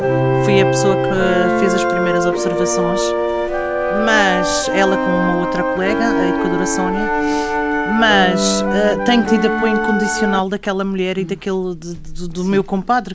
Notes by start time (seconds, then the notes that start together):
0.00 C3 E4 G4 C5
1.16 A3 F4 C5 F5
2.32 A#3 A#4 D5
3.47 B3 D5 G5
4.05 D4
4.62 C4 D#4 C5
5.77 C#4 E4 A#4
6.37 A4
6.91 D4 F#5
8.06 G3 B4 E5
8.64 F#5
8.97 G5
9.25 A3 A4 F#5